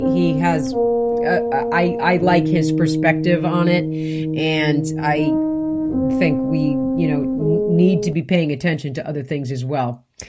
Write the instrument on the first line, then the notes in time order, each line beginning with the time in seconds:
tuba
0.00 C4
0.72 A#3
2.21 D#3
5.16 D#4
5.92 C4
7.38 G#3